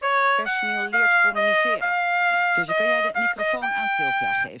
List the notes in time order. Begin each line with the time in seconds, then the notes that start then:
0.01 C#5
0.45 F#5
0.92 F5
1.35 D#5
1.80 F5
2.67 D#5
3.14 F5
3.37 D#5
3.61 G5